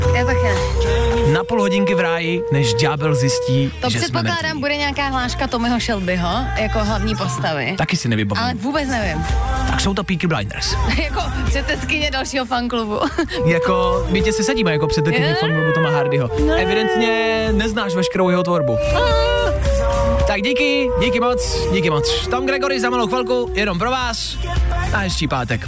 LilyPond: \new Staff \with { instrumentName = "horn" } { \time 4/4 \tempo 4 = 81 b'4 ais'4 b'4 ais'4 | b'4 a'2.~ | a'1~ | a'1~ |
a'2 b'4 a'4~ | a'4 b'4 a'2 | b'8 cis''8 d''4. cis''4 b'8~ | b'4 ais'4 fis'2 | }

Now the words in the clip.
Já tak ne. Na půl hodinky v ráji, než ďábel zjistí, To že jsme předpokládám, mrtví. bude nějaká hláška Tommyho Shelbyho jako hlavní postavy. Taky si nevybavím. Ale vůbec nevím. Tak jsou to Peaky Blinders. jako předsedkyně dalšího fanklubu. jako, my tě se sadíme jako předsedkyně Ne. fanklubu Toma Hardyho. Ne. Evidentně neznáš veškerou jeho tvorbu. Tak díky, díky moc, díky moc. Tom Gregory za malou chvilku, jenom pro vás. A hezčí pátek.